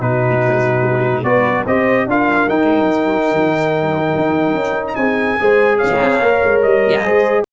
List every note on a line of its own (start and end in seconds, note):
0.00 1.23 B2
0.00 1.24 D#4
0.00 1.24 F#4
0.00 1.23 B4
1.23 1.65 B3
1.23 1.65 F#4
1.23 1.65 B4
1.23 1.64 D5
1.65 2.06 C4
1.65 2.09 G4
1.65 2.07 C5
1.65 2.08 D#5
2.06 2.47 D4
2.06 2.49 F4
2.06 4.99 A#4
2.06 2.49 F5
2.49 3.31 D#4
2.49 5.38 D#4
2.49 4.87 G5
3.31 4.14 D#3
4.15 4.54 D#4
4.54 4.96 C#4
4.87 4.95 A#5
4.95 5.38 C4
4.95 5.40 G#4
4.95 5.78 G#5
5.39 5.82 G#3
5.39 6.21 G#4
5.39 5.77 C5
5.77 6.00 C#4
5.77 7.01 C#5
5.77 6.61 F5
6.00 6.20 C4
6.20 6.41 A#3
6.20 7.03 A#4
6.43 6.64 G#3
6.62 7.03 G3
6.62 7.44 D#5
7.03 7.44 G#3
7.03 7.44 G#4
7.03 7.44 C5